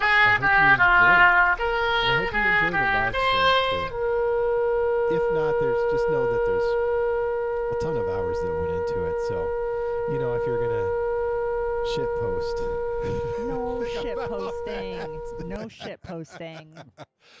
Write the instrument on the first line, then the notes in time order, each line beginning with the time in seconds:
oboe
0.00 G#4
0.41 G4
0.78 F4
1.58 A#4
2.32 G#4
2.72 G4
3.13 C5
3.90 A#4